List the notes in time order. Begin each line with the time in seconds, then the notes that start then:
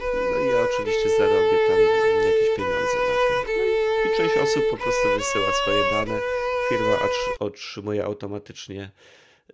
0.00 B4
0.85 A4
2.58 B4
3.46 A4
4.79 B4
5.18 C#5
6.06 B4